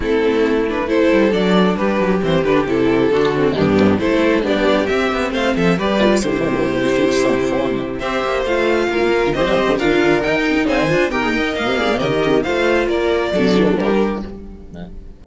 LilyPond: <<
  \new Staff \with { instrumentName = "violin" } { \time 4/4 \tempo 4 = 135 a'4. b'8 c''4 d''4 | b'4 c''8 b'8 a'2 | g'4 c''4 d''4 e''4 | f''8 e''8 d''4 c''2~ |
c''2 e''4 f''4~ | f''4 dis''4 f''4 g''4 | gis''4 g''4 f''4 dis''4 | f''4 d''2 ais'4 | }
  \new Staff \with { instrumentName = "violin" } { \time 4/4 e'2 a'2 | g'2. fis'4 | d'4 a'4 g'2 | c''8 a'8 b'4 g'2~ |
g'2 c''2 | ais'4 c''4 ais'2 | c''4 ais'8 dis''4 d''8 ais'4 | c''4 ais'4 a'4 g'4 | }
  \new Staff \with { instrumentName = "viola" } { \time 4/4 c'4. d'8 e'4 d'4~ | d'4 c'8 d'8 e'4 d'8 c'8 | b4 e'4 d'4 c'4~ | c'4 g'8 f'8 e'2~ |
e'2 g'4 f'4~ | f'4 g'4 f'4 dis'4~ | dis'8 f'8 g'16 gis'16 ais'4 gis'8 g'4 | f'2 d'2 | }
  \new Staff \with { instrumentName = "cello" } { \time 4/4 a2~ a8 g8 fis4 | g8 fis8 e8 d8 c4 d4 | g,4 a4 b4 c'8 b8 | a8 f8 g4 c2~ |
c2 c'8 ais8 a4 | ais4 c'4 d'4 dis'4 | c'8 d'8 dis'4 ais4 dis4 | a4 ais4 fis4 g4 | }
>>